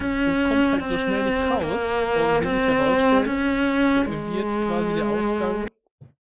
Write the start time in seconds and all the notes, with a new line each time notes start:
0.00 C#4
0.80 C4
1.61 A#3
2.43 C4
3.25 C#4
4.05 G#3